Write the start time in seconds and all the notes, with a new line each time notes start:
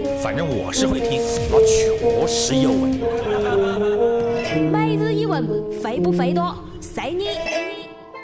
0.00 C#4
0.76 C4
0.99 A#3
1.50 A3
2.01 A#3
2.49 C4
3.01 A#3
3.23 G#3
3.49 G3
3.74 G#3
3.97 A#3
4.51 D#3
5.47 G#3
5.96 F3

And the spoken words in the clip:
反正我是会听，那确实有味。每日一问，肥不肥多？随你。